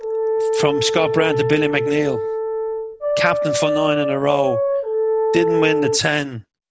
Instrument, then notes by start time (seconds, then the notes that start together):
horn
0.00 A4
3.00 D5
4.24 C#5
4.83 A4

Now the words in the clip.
from Scott Brown to Billy McNeill captain for nine in a row, didn't win the 10.